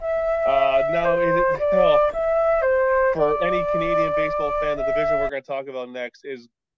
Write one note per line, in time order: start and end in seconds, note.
0.00 1.03 E5
1.03 1.56 C5
1.58 2.11 D5
2.13 2.61 E5
2.61 3.14 C5
3.17 4.76 D5
4.76 5.29 E5